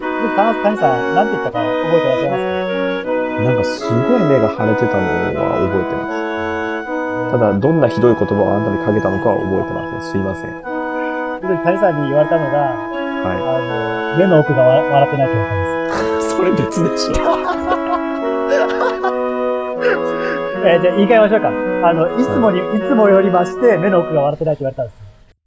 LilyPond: <<
  \new Staff \with { instrumentName = "clarinet" } { \time 4/4 \tempo 4 = 79 b'4 fis''4 dis''4 cis''4 | b'4 e''4 fis''4 e''8 fis''8~ | fis''2 gis''2~ | gis''2 fis''4 gis''4~ |
gis''2 fis''2 | gis''4 cis''4 dis''4 e''4~ | e''4 dis''4 cis''2 | b'4 cis''2 dis''4 | }
  \new Staff \with { instrumentName = "clarinet" } { \time 4/4 fis'2 b'4. ais'8 | b'4 gis'4 b'2 | cis''4 b'2.~ | b'1~ |
b'4 cis''2 b'4~ | b'4 a'4 gis'8 fis'8 e'4 | fis'2 gis'4 fis'8 e'8 | dis'4 gis'4 fis'2 | }
  \new Staff \with { instrumentName = "saxophone" } { \time 4/4 dis'4 cis'4 dis'8. e'16 fis'8 cis'8 | dis'4 e'4 dis'4 e'4~ | e'4 dis'4 e'2~ | e'2 dis'4 e'4~ |
e'2. dis'4 | e'2~ e'8 dis'8 cis'4~ | cis'4 b2 ais4 | b2 ais4 fis4 | }
  \new Staff \with { instrumentName = "bassoon" } { \time 4/4 b4 ais4 b4 fis4 | b,4 cis'4 b8 a8 gis4 | a4 b4 e2~ | e2 b4 e'4 |
dis'4 cis'8 b8 a4 b4 | e4 a4 c'4 cis'4 | ais4 b4 e4 fis4 | gis8 fis8 e4 fis4 b,4 | }
>>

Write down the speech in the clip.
い。で、谷谷さん、なんて言ったか覚えてらっしゃいますか？なんかすごい目が腫れてたのは覚えてます。でただ、どんなひどい言葉をあなたにかけたのかは覚えてません。すいません。その時谷さんに言われたのが、はい。あの、目の奥がわ笑ってないって言われたんです。それ別でしょ。えーじゃあ言い換えましょうか。あの、いつもに、い、つもよりまして、目の奥が笑ってないって言われたんですよ。